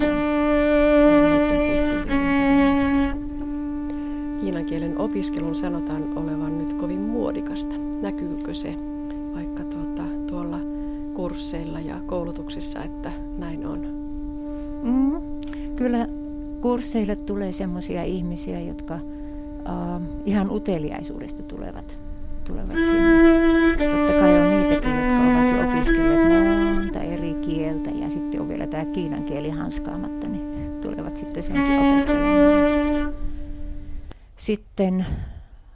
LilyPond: \new Staff \with { instrumentName = "viola" } { \time 4/4 \tempo 4 = 58 d'2 cis'4 d'4~ | d'1~ | d'1~ | d'1~ |
d'1~ | d'2 e'4 d'4 | b4 e'4 d'2~ | d'2~ d'8 cis'8 d'4 | }